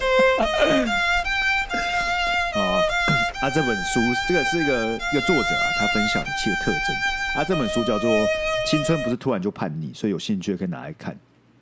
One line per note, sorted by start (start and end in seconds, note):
0.00 0.41 C5
0.42 0.83 D#5
0.86 1.24 F5
1.24 1.66 G5
1.69 2.52 F5
2.52 2.89 D#5
2.89 3.30 F5
3.34 4.99 G5
4.99 6.24 F5
6.25 7.50 G5
7.50 9.13 D#5